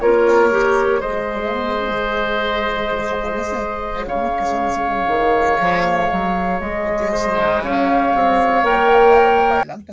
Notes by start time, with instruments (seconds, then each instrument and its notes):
0.00 bassoon A#3, clarinet F4, oboe A#4, flute C#5
0.50 clarinet G4
1.00 bassoon G#3, clarinet G#4, oboe C5, flute D#5
4.06 bassoon C#3, oboe C#5, flute F5
5.07 bassoon D#3
5.60 bassoon F3
6.11 bassoon F#3
6.60 bassoon G#3, flute D#5
7.11 oboe C5
7.62 bassoon C#4, oboe C#5, flute F5
8.14 bassoon C4
8.63 bassoon A#3, clarinet A#4, flute G5